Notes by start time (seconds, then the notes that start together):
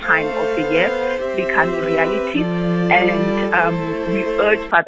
0.00 A3 A4 C5 F5
0.59 B3
1.18 C4 G4 E5
1.76 B4
2.33 F3 F4 A4 D5
2.94 G3
3.51 A3 E4 C5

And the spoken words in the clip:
time of the year become a reality. And um, we urge South